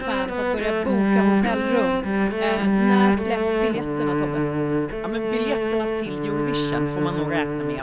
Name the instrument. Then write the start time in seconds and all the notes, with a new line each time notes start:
cello
0.00 C4
0.29 B3
0.60 A3
0.86 G3
1.46 C4
2.04 G3
2.31 A3
2.61 G3
3.18 A3
3.73 D3
4.91 A3
6.05 D3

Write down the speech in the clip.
fans att börja boka hotellrum. Eh, när släpps biljetterna Tobbe? Ja men biljetterna till Eurovision får man nog räkna med